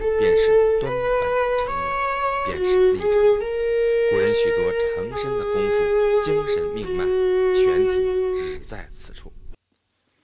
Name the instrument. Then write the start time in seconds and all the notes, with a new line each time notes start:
viola
0.00 A4
0.85 B4
1.67 C#5
2.53 F#4
2.98 G#4
3.40 A#4
5.11 G#4
6.83 F#4